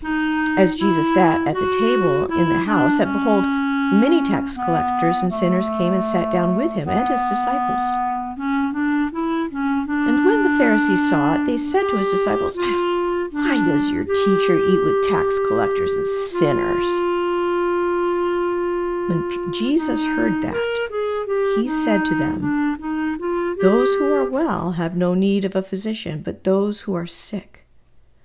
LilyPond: \new Staff \with { instrumentName = "clarinet" } { \time 4/4 \tempo 4 = 79 dis'4 e'4 fis'4 e'8 d'8 | cis'2 b4 a4~ | a4 b2 cis'8 d'8 | e'8 cis'8 d'2~ d'8 g'8~ |
g'8 f'4 d'4 g'4.~ | g'4. f'2~ f'8~ | f'2 dis'4 ais'8 gis'8 | g'8 dis'4 d'8 dis'8 f'8 g'4 | }